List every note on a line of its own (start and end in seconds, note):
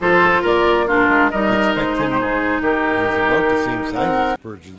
0.00 0.43 F3
0.00 0.88 F4
0.00 0.41 A4
0.00 0.45 C5
0.41 1.08 A#3
0.41 0.85 A#4
0.41 0.89 D5
0.87 1.31 D4
0.87 1.30 F4
0.87 1.30 A#4
1.08 1.30 G#3
1.30 1.75 G3
1.30 4.36 D#4
1.30 1.96 A#4
1.30 1.74 D#5
1.75 2.19 G#3
1.75 2.62 C5
1.97 2.08 G#4
2.10 2.20 G4
2.20 2.61 G#2
2.20 2.61 G#4
2.61 3.92 D#3
2.61 3.93 G4
2.61 3.92 A#4
3.92 4.36 C4
3.92 4.36 A#4
3.92 4.36 F#5